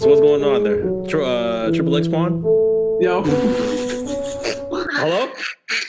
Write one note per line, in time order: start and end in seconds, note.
0.00 0.38 A3
0.38 0.79 G#3
0.82 1.63 F#3
1.63 2.43 E3
2.43 3.24 A3
3.27 4.05 B3
4.05 4.86 C#4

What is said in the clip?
So what's going on there? Tri- uh, Triple X Pawn. Yo. Hello.